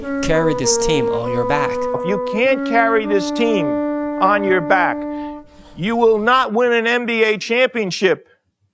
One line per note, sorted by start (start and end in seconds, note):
0.00 0.30 C#4
0.31 0.61 B3
0.61 1.21 A#3
1.21 2.42 B3
2.44 3.02 C#4
3.02 5.44 D4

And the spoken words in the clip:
carry this team on your back。If you can't carry this team on your back, you will not win an NBA championship